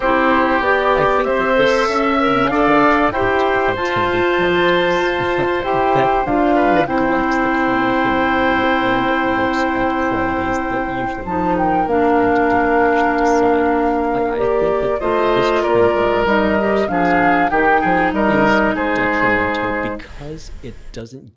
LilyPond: <<
  \new Staff \with { instrumentName = "flute" } { \time 4/4 \tempo 4 = 96 c''4 d''4 e''2 | f''4 g''4 a''2~ | a''4 g''4 f''4 g''4~ | g''1~ |
g''2 a''8 g''8 f''4~ | f''2. d''4 | dis''4 d''4 dis''4 f''4 | g''4 dis''4 c''2 | }
  \new Staff \with { instrumentName = "oboe" } { \time 4/4 g'2 c''4 e''4 | d''4 c''2.~ | c''2~ c''8 b'8 c''4~ | c''1~ |
c''2~ c''8 ais'4.~ | ais'1 | c''4 ais'2 gis'4 | g'8 gis'8 ais'4 gis'2 | }
  \new Staff \with { instrumentName = "clarinet" } { \time 4/4 e'4 g'4. a'4 ais'8 | a'4 g'4 f'2~ | f'4 g'4 f'4 e'4~ | e'1~ |
e'2 dis'4 d'4~ | d'2. g'4 | f'2 dis'8 g'8 d'4 | dis'1 | }
  \new Staff \with { instrumentName = "bassoon" } { \time 4/4 c'4 b4 c'4 cis'4 | d'4 e'4 f'4 f4 | f'4 e'4 d'4 c'4~ | c'1~ |
c'2 f4 ais4~ | ais1 | a4 ais8 gis8 g4 f4 | dis8 f8 g4 gis2 | }
>>